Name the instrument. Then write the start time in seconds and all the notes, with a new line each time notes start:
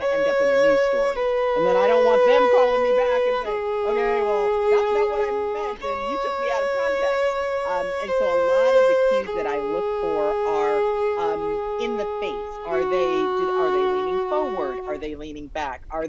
violin
0.00 C#5
1.15 B4
3.45 G#4
5.81 C#5
8.07 C5
9.26 G#4
12.70 F#4